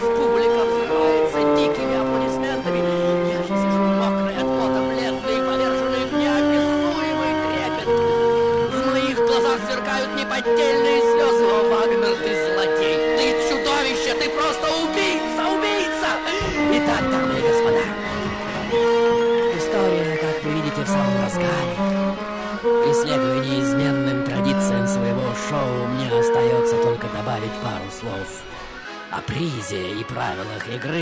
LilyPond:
\new Staff \with { instrumentName = "bassoon" } { \time 4/4 \tempo 4 = 69 ais4 dis8 d8 c4 f4 | g4 c4 c'4 d'4 | dis'4 ais4 c'8 ais8 gis4 | ais2 dis2~ |
dis4 dis'2 d'8 c'8 | ais8 gis4 ais4 dis4 gis8 | g8 f8 g8 gis8 ais8 c'8 cis'4 | g4 gis4 ais4 gis4 | }